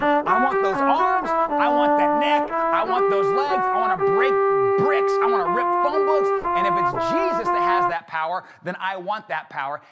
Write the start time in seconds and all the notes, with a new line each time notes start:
0.00 D4
0.27 F#4
0.51 G4
0.73 C#4
0.98 F#4
1.24 E4
1.49 D4
2.48 E4
2.86 F#4
2.96 G4
3.49 F#4
3.98 G4
5.44 F4
5.92 G4
6.43 F4
6.95 E4
7.44 F4